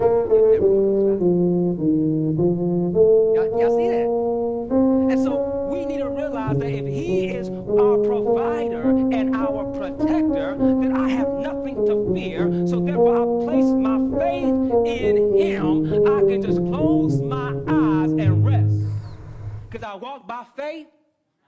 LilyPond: \new Staff \with { instrumentName = "tuba" } { \time 4/4 \tempo 4 = 102 ais8 a8 g4 f4 dis4 | f4 a4 ais2 | c'4 cis'2 cis4 | fis4 gis4 ais4 c'4 |
cis'4 dis'8 cis'8 c'4 cis'4 | gis8 fis8 f4 ais4 c'4 | cis'8 c'8 ais8 gis8 g8 dis8 gis8 g8 | f8 dis8 cis4 dis4 gis,4 | }